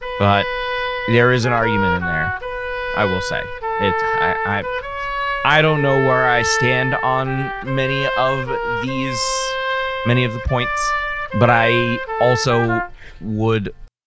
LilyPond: \new Staff \with { instrumentName = "oboe" } { \time 4/4 \tempo 4 = 149 b'2.~ b'8 gis'8 | ais'4 fis'4 b'2~ | b'4 a'2~ a'8 b'8 | cis''2 a'2~ |
a'2 g'4 c''4~ | c''4 ais'4 c''2~ | c''2 d''2 | c''2 a'4 g'8 f'8 | }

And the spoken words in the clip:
but there is an argument in there i will say. It i i I don't know where I stand on many of these, many of the points, but I also would